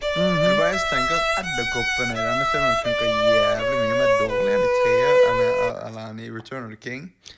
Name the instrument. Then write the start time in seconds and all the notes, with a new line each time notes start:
violin
0.01 D5
0.72 E5
1.43 F#5
2.15 E5
2.83 D5
3.58 C#5
4.28 B4